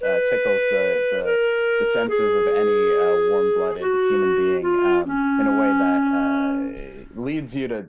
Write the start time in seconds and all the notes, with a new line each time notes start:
0.00 B4
1.24 A#4
2.08 G#4
3.80 F#4
4.61 F4
5.04 C#4